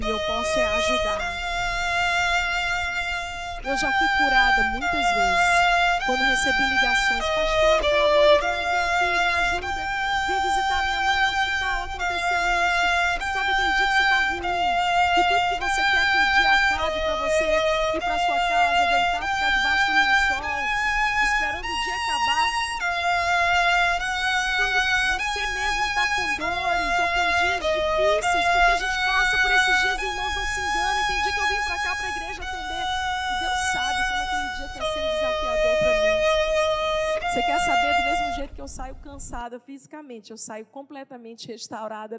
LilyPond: \new Staff \with { instrumentName = "violin" } { \time 4/4 \tempo 4 = 50 dis''4 f''2 g''4 | f''4 g''4 dis''8 d''8 f''4 | g''2 f''4 g''4 | f''4 g''4 dis''4 f''4 |
g''4 gis''4 ais''4 f''4 | fis''4 gis''4 f''4 dis''8 f''8 | fis''4 gis''2 fis''4~ | fis''4 dis''2 f''4 | }